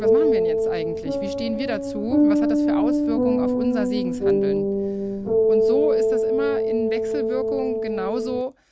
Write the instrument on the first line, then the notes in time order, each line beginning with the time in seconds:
tuba
0.00 A3
1.04 C#4
2.11 D4
3.15 B3
4.20 G3
5.26 A3